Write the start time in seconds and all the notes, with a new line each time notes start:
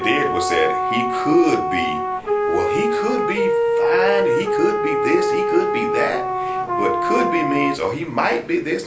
0.00 F#4
2.26 G#4
3.35 A#4
4.44 G#4
6.12 F#4
6.68 F4